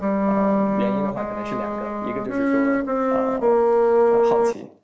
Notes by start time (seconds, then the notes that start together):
0.00 G3
1.15 G#3
2.27 C#4
2.86 C4
3.40 A#3